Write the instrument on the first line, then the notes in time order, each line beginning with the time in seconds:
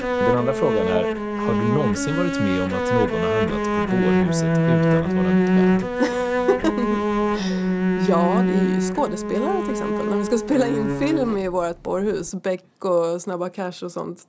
cello
0.00 B3
0.38 A3
1.15 G#3
1.93 C#4
2.70 B3
3.09 A3
3.50 G#3
3.88 F#3
4.26 E3
5.04 F#3
5.81 B3
6.62 G#3
7.38 F#3
8.95 G#3
10.49 C#3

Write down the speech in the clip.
Den andra frågan är, har du någonsin varit med om att någon har hamnat på bårhuset utan att vara död? Ja, det är ju skådespelare till exempel. När de ska spela in film i vårt bårhus, Beck och Snabba Cash och sånt,